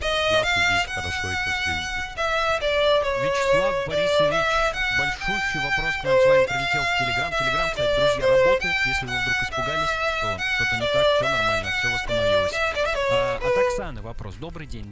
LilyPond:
\new Staff \with { instrumentName = "violin" } { \time 4/4 \tempo 4 = 139 dis''4 f''4 fis''2~ | fis''4 e''4 d''4 cis''4~ | cis''4 d''4 e''4 fis''4 | g''2 c''4 f''4~ |
f''4 e''4 d''4 c''4 | g''4 fis''4 e''2 | fis''4 d''4 e''4 fis''4 | d''4 e''8 d''16 e''16 cis''4 b'4 | }